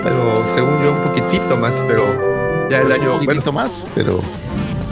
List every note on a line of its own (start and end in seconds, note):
0.00 1.65 F3
0.00 2.16 C4
0.00 1.66 A4
0.00 1.64 F5
1.65 2.19 C3
1.65 2.45 G4
1.65 2.17 E5
2.17 2.73 G3
2.17 2.73 B3
2.17 2.71 D5
2.45 2.72 F4
2.71 2.99 A3
2.71 2.98 C4
2.71 3.28 E4
2.71 3.25 C5
2.98 3.26 G3
2.98 3.25 E4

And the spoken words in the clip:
Pero según yo, un poquitito más, pero ya el Pues año. Un Bueno, más, pero